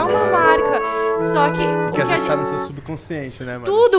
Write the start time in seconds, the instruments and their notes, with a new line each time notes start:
0.00 tuba G#3, trombone B3, horn B4, trumpet D5
0.40 tuba A3, trombone C#4, trumpet C#5
0.59 trombone D4
0.79 trombone E4, horn A4
1.16 tuba E3, trumpet B4
1.54 trombone D4, horn G#4
1.92 tuba F#3, trombone C#4, horn F#4, trumpet A4